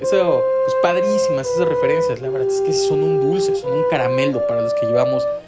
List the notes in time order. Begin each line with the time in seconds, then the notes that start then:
0.00 C5
1.43 B4
2.21 G4
3.62 B4
3.96 C5
4.32 D5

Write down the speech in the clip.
Eso, pues padrísimas esas referencias. La verdad es que son un dulce, son un caramelo para los que llevamos